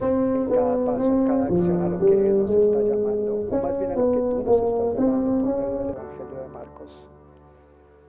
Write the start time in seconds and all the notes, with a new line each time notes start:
0.00 C4
0.49 B3
0.98 C4
1.49 F3
2.00 G3
2.47 G#3
3.50 C#4
3.95 B3
4.46 A#3
4.97 C4
5.45 C#4